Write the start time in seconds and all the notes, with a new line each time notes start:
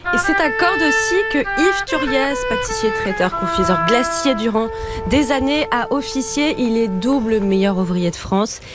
0.04 F4
0.23 G4
0.41 A4
1.44 G4
1.87 C5
2.05 A4
2.29 B4
2.68 A4
3.08 G#4
3.30 E4
4.54 A4